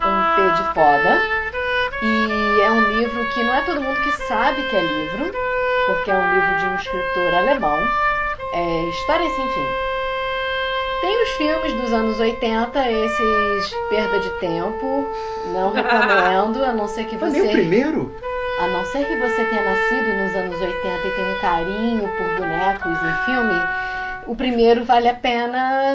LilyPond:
\new Staff \with { instrumentName = "oboe" } { \time 4/4 \tempo 4 = 79 e'4 a'4 b'8 cis''8 d''4 | cis''4 d''8 c''4. b'4 | g'4 c''4 d''4 c''4~ | c''1~ |
c''4 d''4 ais'4 a'4~ | a'1 | b'4 a'2 b'4~ | b'4 a'8 g'8 fis'2 | }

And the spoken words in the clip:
um P de foda. E é um livro que não é todo mundo que sabe que é livro, porque é um livro de um escritor alemão. É História Sem Fim. Tem os filmes dos anos 80, esses perda de tempo. Não recomendo, a não ser que Foi nem o você. primeiro? A não ser que você tenha nascido nos anos 80 e tenha um carinho por bonecos em filme, o primeiro vale a pena,